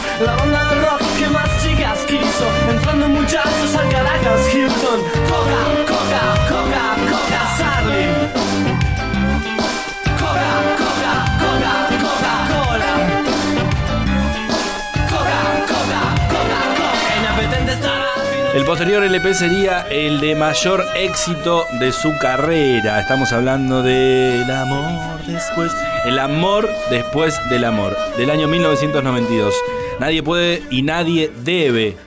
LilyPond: \new Staff \with { instrumentName = "violin" } { \time 4/4 \tempo 4 = 64 d''4 dis''4 d''4 dis''4 | c''4 ais'4 dis''4 f''4~ | f''4 g''2.~ | g''2. gis''4~ |
gis''4 f''2 cis''4 | fis''4 dis''2 e''4 | g''4 fis''2 e''4 | dis''4 e''8 dis''8 cis''4 b'4 | }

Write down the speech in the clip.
La banda de rock que más chicas quiso Entrando muchachos al Caracas Hilton Coca, Coca, Coca, Coca, Sarli Coca, Coca, Coca, Coca-Cola Coca, Coca, Coca, Coca Inapetente estará El posterior LP sería el de mayor éxito de su carrera. Estamos hablando del amor después. El amor después del amor. Del año 1992. Nadie puede y nadie debe.